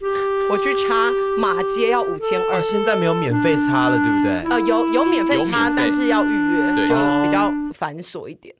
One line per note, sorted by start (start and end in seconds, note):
0.00 2.19 G4
2.19 3.29 A4
3.29 4.40 D4
4.41 5.53 E4
5.53 7.72 D4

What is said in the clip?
我去插马街要五千二，现在没有免费插了，对不对？呃，有有免费插，费但是要预约，对就比较繁琐一点。